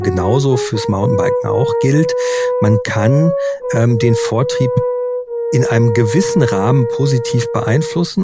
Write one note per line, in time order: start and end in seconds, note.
0.00 0.47 F#4
0.48 0.72 G#4
0.72 0.96 A#4
0.98 1.45 B4
1.45 1.90 A#4
1.90 2.86 B4
2.86 3.58 C#5
3.60 3.84 B4
3.86 4.34 A#4
4.34 5.27 B4
5.27 8.14 A#4